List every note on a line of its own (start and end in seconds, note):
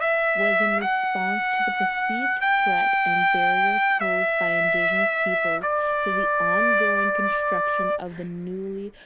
0.00 0.80 E5
0.81 2.41 F#5
2.41 4.00 G5
4.00 5.60 E5
5.62 8.02 D5